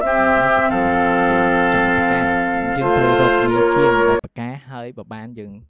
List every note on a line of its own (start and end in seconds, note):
0.00 0.71 C4
0.00 2.81 C4
0.00 0.69 G4
0.00 0.70 E5
0.69 2.80 F3
0.69 2.79 A4
0.69 3.49 F5
2.80 3.50 A3
2.80 4.19 F4
2.80 3.49 C5
3.49 4.19 A#4
3.49 4.19 C#5
3.55 4.19 A#3